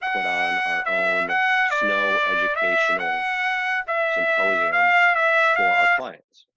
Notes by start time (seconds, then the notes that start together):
0.01 F#5
0.85 E5
1.28 F#5
1.70 D5
2.55 E5
2.99 F#5
3.87 E5
4.72 F5
5.15 E5
5.56 F5